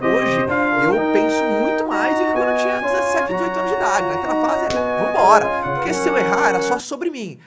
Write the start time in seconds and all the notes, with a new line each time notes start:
0.00 C4 G4 C5 D#5
0.47 D4 F4 F5
0.72 A#4
0.92 D#4 G5
1.90 F#4 D#5 A#5
2.34 B3 G#5
2.81 C#4 F4 C#5
3.28 F#3 F#4 A#5
3.78 F#4
4.00 F4
4.24 D#4 D#5
4.46 C#4
4.71 B3 G#5
5.15 G#3 F4
5.28 D#4
5.41 C#4 F4
5.62 C#3 C#5 F#5
5.76 B4
5.84 F#3 C#4 A#4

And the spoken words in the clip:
Hoje eu penso muito mais do que quando eu tinha 17, 18 anos de idade. Naquela fase, é, vambora. Porque se eu errar, era só sobre mim.